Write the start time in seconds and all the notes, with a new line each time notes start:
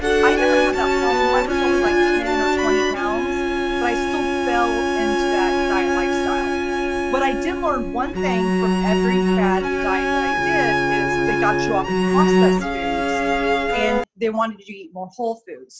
0.00 D4 F#4 A4 F#5
0.37 B4 G#5
0.73 C#4 C#5 A5
1.10 B3
1.45 C#4 F4 G#5
1.88 D4
2.23 F#4 A5
2.57 B5
2.94 C#4 F4 G#5
8.13 F#3 F#4 A#5
9.60 C#4 G#5
10.37 C#3 F4
11.83 F#3 F#4 A#5
12.59 C#4 G#4 F5
13.70 B3